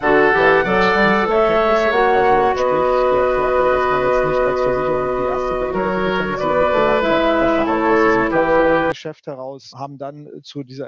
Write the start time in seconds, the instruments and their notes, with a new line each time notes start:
0.00 bassoon D3, clarinet F#4, oboe A4, flute F#5
0.32 bassoon E3, clarinet G4
0.64 bassoon F#3, clarinet A4, oboe D5
0.94 bassoon G3
1.26 bassoon A3, oboe C#5, flute E5
1.90 bassoon A#3, clarinet F#4, flute F#5
2.55 bassoon B3, oboe B4, flute D#5
5.73 bassoon F#3, oboe A#4, flute C#5
6.37 bassoon B3, oboe B4, flute D5
6.72 bassoon A3
7.01 bassoon G#3, clarinet E4, flute E5
7.66 bassoon A3, oboe A4, flute C#5
8.30 bassoon E3, oboe G4, flute B4